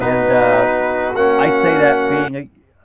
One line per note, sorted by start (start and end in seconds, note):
0.00 1.14 B3
0.00 1.14 D#4
0.00 2.28 F#4
0.00 1.15 B4
1.14 2.28 A#3
1.14 2.28 C#4
1.14 2.28 F#5